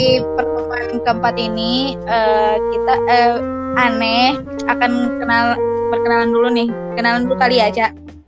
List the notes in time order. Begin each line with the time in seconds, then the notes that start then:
0.00 D#3
1.09 F3
2.23 A#3
3.32 C4
4.44 C#4
5.55 A#3
6.68 F3
7.22 F#3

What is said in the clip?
pertemuan keempat ini eh, kita eh, aneh akan kenal berkenalan dulu nih. Kenalan dulu kali ya, Cak.